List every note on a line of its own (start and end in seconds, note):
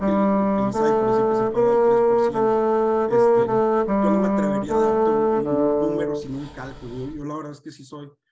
0.00 0.72 G3
0.72 1.50 A3
1.54 2.32 A#3
2.32 3.09 A3
3.09 3.46 A#3
3.46 3.85 A3
3.86 4.64 G3
4.68 5.43 A3
5.43 6.21 D3